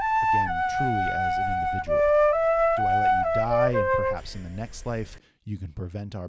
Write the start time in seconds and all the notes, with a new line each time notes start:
0.00 A5
0.46 F#5
1.87 D5
2.32 E5
2.77 F#5
3.23 E5
3.48 D5
3.72 C5